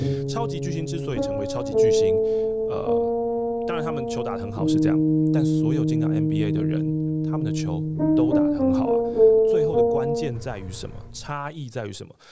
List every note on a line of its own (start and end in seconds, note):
0.00 1.14 C#3
1.15 1.72 C#4
1.72 2.85 A3
2.85 4.56 A#3
4.56 7.99 D#3
7.99 8.27 D#4
8.29 8.57 D4
8.57 8.85 C4
8.85 9.14 A#3
9.15 9.72 A3
9.72 10.30 A#3